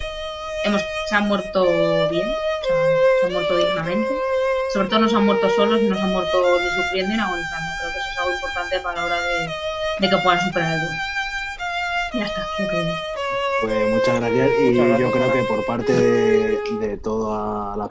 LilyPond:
\new Staff \with { instrumentName = "violin" } { \time 4/4 \tempo 4 = 114 dis''2. d''4 | dis''4 c''4~ c''16 d''4 c''8.~ | c''4~ c''16 ais'2 dis''8.~ | dis''16 f''4 g''2~ g''8.~ |
g''4 f''4 dis''4 f''4 | g''2 f''4 dis''4~ | dis''4 cis''4 c''4 ais'4 | c''2 gis'2 | }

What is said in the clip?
hemos, se han muerto bien, o sea, se han muerto dignamente, sobre todo no se han muerto solos, no se han muerto ni sufriendo ni agonizando, creo que eso es algo importante para la hora de, de que puedan superar el duelo. Ya está, es lo que Pues muchas gracias y Muchas gracias, yo creo que por parte de, de todas las